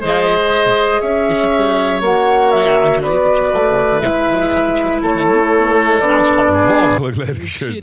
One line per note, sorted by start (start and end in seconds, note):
0.00 1.00 G#3
0.00 2.01 G#4
0.00 1.01 C5
0.00 1.00 D#5
1.00 2.01 C#4
1.00 3.01 C#5
1.00 2.00 E5
2.01 3.01 A#3
2.01 4.00 F#4
2.01 2.51 F#5
2.51 3.01 E5
3.01 3.52 B3
3.01 5.01 B4
3.01 4.00 D5
3.52 4.01 A3
4.00 5.01 G#3
4.00 6.00 E4
4.00 5.00 E5
5.01 6.00 A3
5.01 6.51 A4
5.01 5.99 C#5
5.99 6.98 B3
5.99 6.98 D4
5.99 6.98 D5
6.53 6.98 G#4